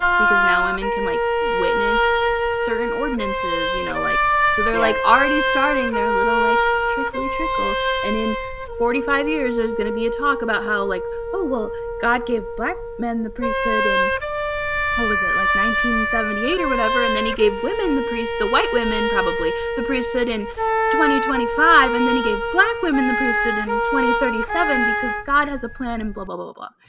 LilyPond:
\new Staff \with { instrumentName = "oboe" } { \time 4/4 \tempo 4 = 76 f'4 ais'2. | c''4 d''4 c''4. ais'8~ | ais'4 c''2 ais'4~ | ais'1~ |
ais'4 c''4 d''2~ | d''4 c''4 ais'2~ | ais'2 a'4 ais'4~ | ais'4 gis'4 ais'4 gis'4 | }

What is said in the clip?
because now women can like witness certain ordinances, you know, like so they're Yeah. like already starting their little like trickly trickle and in 45 years there's going to be a talk about how like oh well God gave black men the priesthood and what was it like 1978 or whatever and then he gave women the priest the white women probably the priesthood in 2025 and then he gave black women the priesthood in 2037 because god has a plan and blah blah blah blah